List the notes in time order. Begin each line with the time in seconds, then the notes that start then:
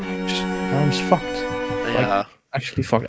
0.00 F#3 C#4 A#4 F#5
1.18 B3 D4 B4